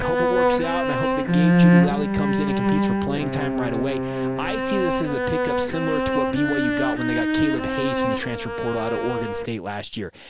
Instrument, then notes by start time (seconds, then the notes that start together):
cello
0.00 B3
0.61 C4
1.27 F3
1.88 G3
3.18 C3
4.43 C4
5.05 B3
5.72 C4
6.34 D4
6.96 D#4
7.58 C4
8.19 A#3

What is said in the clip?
I hope it works out, and I hope that Gabe Jeudy-Lally comes in and competes for playing time right away. I see this as a pickup similar to what BYU got when they got Caleb Hayes from the transfer portal out of Oregon State last year.